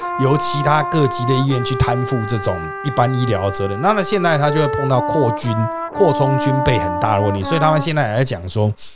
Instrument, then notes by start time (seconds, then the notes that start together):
trombone
0.00 F4
1.50 G4
4.42 A4
4.92 D4
5.42 E4
5.92 D4
7.40 C#4